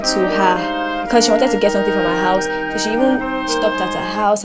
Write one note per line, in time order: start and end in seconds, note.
0.00 0.27 C4
0.00 1.07 D#4
0.00 0.54 G4
0.00 0.53 D#5
0.27 0.54 A#3
0.53 1.07 G#3
0.53 1.06 C5
0.53 1.59 F5
1.06 1.59 A#3
1.06 1.61 D4
1.06 3.18 A#4
1.59 2.66 D#3
1.59 4.26 D#4
1.59 3.70 G5
2.67 2.94 D#4
2.96 3.19 D4
3.19 3.45 C4
3.19 4.25 C5
3.46 3.73 A#3
3.70 4.26 G#3
3.70 4.23 G#5